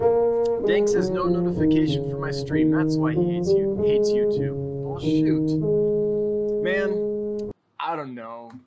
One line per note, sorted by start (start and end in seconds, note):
0.00 0.62 A#3
0.62 0.93 G#3
0.95 1.23 F#3
1.23 1.54 F3
1.56 1.86 D#3
1.86 2.49 C#3
2.50 3.12 D#3
3.15 3.45 F3
3.45 3.76 G3
3.77 4.36 G#3
4.36 4.98 C#3
5.03 5.61 D#3
5.61 7.48 G#3